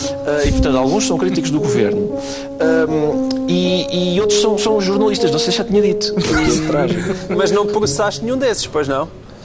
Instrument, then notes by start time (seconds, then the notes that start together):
tuba
0.00 C#4
0.51 C4
1.57 G#3
2.09 C#4
2.60 C4
2.88 A#3
3.10 C4
3.64 C#4
4.17 G#3
4.67 C#4
4.93 C4
5.17 A#3
5.72 G#3
6.25 D#3
6.77 F3
7.03 F#3
7.29 G#3
7.83 C#3